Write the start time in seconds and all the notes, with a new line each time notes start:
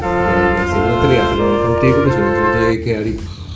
0.00 F3 F4 A4 F5
0.67 A3 C5
1.37 A#3 D5
1.74 A#4
2.05 F4 A4 C5